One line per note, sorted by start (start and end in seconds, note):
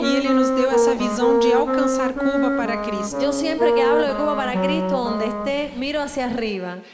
0.00 0.24 C#4
0.24 0.69 C4
0.69 0.93 A#3
0.98 1.18 G#3
1.18 1.65 A#3
1.65 2.12 C4
2.15 2.62 C#4
2.62 3.09 G#3
3.09 3.57 C#3
3.57 4.05 A#3
4.05 4.53 G#3
4.53 5.00 F#3
5.03 5.51 G#3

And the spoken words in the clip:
E ele nos deu essa visão de alcançar Cuba para Cristo. Yo siempre que hablo de Cuba para Cristo, donde esté, miro hacia arriba.